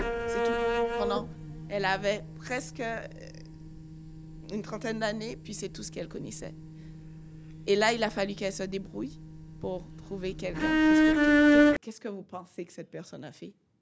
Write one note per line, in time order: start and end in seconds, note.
0.00 1.17 A#3
1.17 10.58 D#3
10.60 11.15 D#4
11.15 11.74 D4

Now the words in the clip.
C'est tout. Pendant, elle avait presque euh, une trentaine d'années, puis c'est tout ce qu'elle connaissait. Et là, il a fallu qu'elle se débrouille pour trouver quelqu'un. Qu'est-ce que, qu'est-ce que vous pensez que cette personne a fait